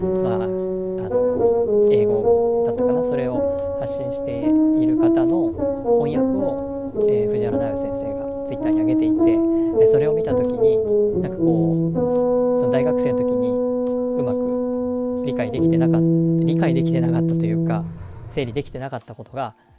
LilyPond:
\new Staff \with { instrumentName = "tuba" } { \time 4/4 \tempo 4 = 108 fis2 b8 ais8 gis4 | ais4 b4 cis'2 | dis'4 e'4 cis'8 ais8 c'8 cis'8~ | cis'8 gis4 cis'2 dis'8~ |
dis'8 e'4 a4 b8 a8 gis8 | fis8 e4 b2~ b8~ | b1 | e1 | }